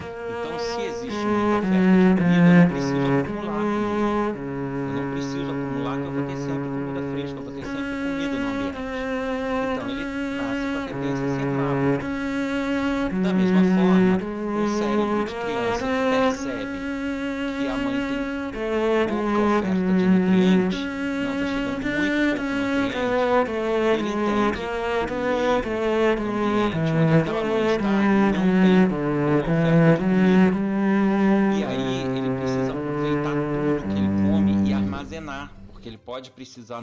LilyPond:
\new Staff \with { instrumentName = "cello" } { \time 4/4 \tempo 4 = 55 ais4 gis8 fis8 f8 cis8 gis4 | cis2. cis'4 | c'4 cis'4 cis4 cis'4 | fis4 gis4 ais8 c'8 cis'4~ |
cis'4 a8 gis8 fis4 cis'4 | d'8 cis'8 b8 a8 gis8 ais8 b8 a8 | gis8 e8 a8 g8 fis8 d8 e8 fis8 | g4 c4 d4 g,4 | }